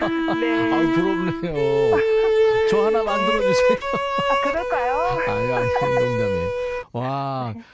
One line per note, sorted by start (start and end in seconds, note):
0.00 1.51 E4
1.55 3.07 A4
3.07 3.39 C#5
3.39 3.77 B4
3.80 4.56 C#5
4.57 6.83 B4